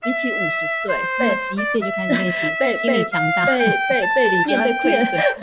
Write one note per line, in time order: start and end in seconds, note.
0.02 0.88 E5
0.88 1.55 C5
1.57 1.79 D5
1.81 3.11 E5
3.11 3.56 F5
3.58 4.02 G5
4.02 4.47 A5
4.47 5.36 G5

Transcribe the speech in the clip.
比起五十岁，被十一岁就开始练习， 心理强大， 被被被理面对亏损，